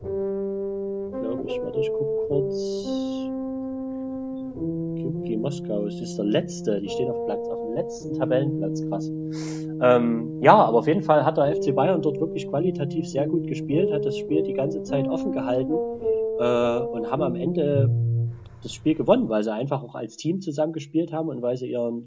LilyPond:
\new Staff \with { instrumentName = "tuba" } { \time 4/4 \tempo 4 = 105 g2 c'8 b8 a4 | g4 c'2. | e4 f2. | ais2 dis2~ |
dis1 | g2 f4 dis4 | gis4 g4 c'4. ais8 | a4 ais4 f4 ais,4 | }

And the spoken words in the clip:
Glaube ich, warte, ich guck kurz. Kimki Moskau, das ist der letzte, die stehen auf Platz, auf dem letzten Tabellenplatz, krass. Ähm, ja, aber auf jeden Fall hat der FC Bayern dort wirklich qualitativ sehr gut gespielt, hat das Spiel die ganze Zeit offen gehalten äh, und haben am Ende das Spiel gewonnen, weil sie einfach auch als Team zusammengespielt haben und weil sie ihren,